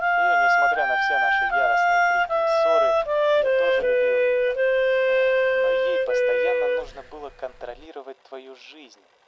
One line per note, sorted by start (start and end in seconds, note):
0.00 0.75 F5
0.75 1.50 G5
1.50 2.26 F5
2.28 3.04 E5
3.05 3.43 D5
3.43 3.81 C5
3.81 4.55 B4
4.55 6.07 C5
6.07 6.83 B4